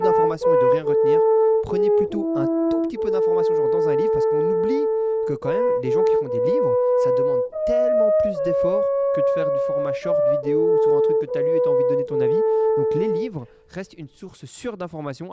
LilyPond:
\new Staff \with { instrumentName = "horn" } { \time 4/4 \tempo 4 = 144 a'4 b'4 a'2 | gis'4 e'2 a'4~ | a'1~ | a'4 b'4 a'4 b'4~ |
b'2 dis''2 | cis''1 | d''4 a'2 b'4~ | b'4 a'2. | }